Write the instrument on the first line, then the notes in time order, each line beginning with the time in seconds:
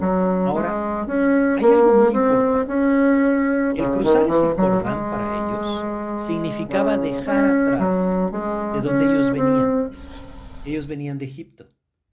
bassoon
0.00 F#3
0.53 G#3
1.06 C#4
1.61 A#3
2.12 C4
2.67 C#4
3.77 C#3
4.03 D#3
4.27 E3
4.57 F#3
4.83 G#3
6.68 C#3
7.24 C#4
7.79 F#3
8.31 G#3
8.83 C#4
9.36 C4